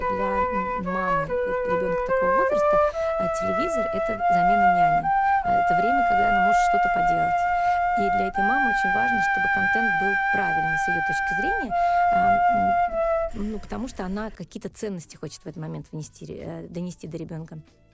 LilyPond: \new Staff \with { instrumentName = "flute" } { \time 4/4 \tempo 4 = 144 b'2 cis''4 b'4~ | b'4 c''4 d''4 e''4~ | e''2 f''2 | g''4 f''2.~ |
f''1 | g''1~ | g''1 | f''2. e''4 | }